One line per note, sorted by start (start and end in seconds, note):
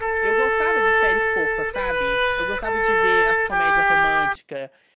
0.00 1.74 A4
1.74 2.60 B4
2.63 3.50 A4
3.50 4.36 G4